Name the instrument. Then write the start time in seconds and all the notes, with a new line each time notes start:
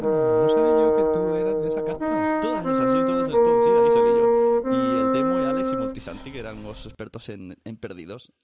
bassoon
0.00 D#3
1.99 D#4
2.63 C4
3.31 A#3
4.62 C4